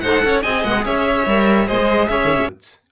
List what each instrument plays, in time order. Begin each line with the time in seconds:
0.00 cello D#4, viola A4, violin C5 F#5
0.24 cello C#4, violin C#5
0.42 cello C4, viola G#4, violin D#5 G#5
0.64 cello G#3, violin F#5
0.85 cello C#4, violin C#5 E5
1.26 cello G3, viola A#4
1.66 cello G#3, viola G#4, violin C5 D#5
2.08 cello C#4, violin C#5 E5